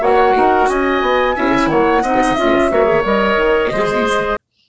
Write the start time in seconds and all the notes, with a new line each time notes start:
0.00 A#3 F#4 C#5 F#5
0.36 D#4 A#4
0.68 C#4 D#5 G#5
1.01 B3
1.35 C#4 E4 E5
1.69 A#3 C#5 F#5
2.02 C4 D#4 D#5
2.34 C#4 F4 E5
2.70 A#3 F#4 C#5
2.84 G#4
3.03 G3 A#4 D#5
3.36 D#3
3.71 G#3 G#4 C5